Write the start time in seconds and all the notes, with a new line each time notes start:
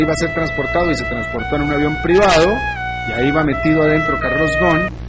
0.00 E5
1.38 F#5
2.08 G#5
2.76 F#5
3.51 E5
4.21 D#5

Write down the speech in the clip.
iba a ser transportado y se transportó en un avión privado, y ahí iba metido adentro Carlos Ghosn,